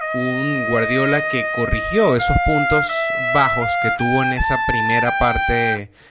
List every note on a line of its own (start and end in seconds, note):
0.00 2.17 D#5
2.18 2.88 F5
2.88 3.61 E5
3.61 3.97 F5
3.99 4.35 G5
4.36 5.05 A5
5.05 5.78 G5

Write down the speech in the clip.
Un Guardiola que corrigió esos puntos bajos que tuvo en esa primera parte